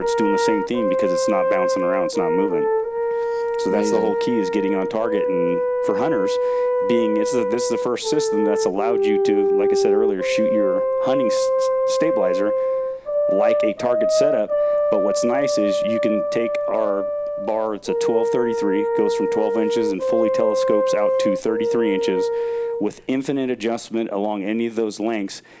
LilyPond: \new Staff \with { instrumentName = "horn" } { \time 4/4 \tempo 4 = 84 ais'4 c''2 ais'8 a'8 | ais'2. b'4~ | b'2.~ b'16 a'8.~ | a'16 g'2 c''4.~ c''16~ |
c''2~ c''16 d''4 dis''8.~ | dis''16 d''2.~ d''8.~ | d''4 ais'2. | c''2 ais'2 | }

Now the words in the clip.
It's doing the same thing because it's not bouncing around. It's not moving. So that's Amazing. the whole key is getting on target. And for hunters, being it's the, this is the first system that's allowed you to, like I said earlier, shoot your hunting s- stabilizer like a target setup. But what's nice is you can take our bar. It's a 1233, goes from 12 inches and fully telescopes out to 33 inches with infinite adjustment along any of those lengths